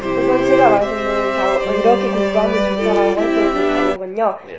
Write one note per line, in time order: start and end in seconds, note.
0.00 0.79 C3
0.00 0.80 E4
0.00 0.81 G4
0.00 0.79 C5
0.79 1.58 C4
0.79 2.78 G4
0.79 2.39 C5
0.79 1.59 E5
1.59 3.18 G3
1.59 3.17 D5
2.40 2.77 B4
2.77 3.16 F4
2.77 3.16 A4
3.16 3.56 C4
3.16 3.53 E4
3.16 3.96 G4
3.16 3.96 E5
3.53 3.96 B3
3.53 3.92 D4